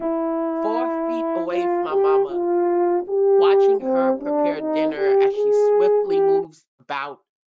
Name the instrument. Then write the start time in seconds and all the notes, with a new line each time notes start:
horn
0.00 E4
1.50 F4
1.90 G4
2.29 F4
3.07 G4
3.80 C4
4.19 D4
4.56 D#4
4.96 G4
5.33 G#4
6.05 G4